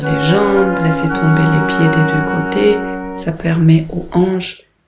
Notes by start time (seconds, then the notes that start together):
0.00 C#3 C#4 F#4 B4
0.54 F4
1.07 F#3 F#4 A#4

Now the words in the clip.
les jambes, laisser tomber les pieds des deux côtés. Ça permet aux hanches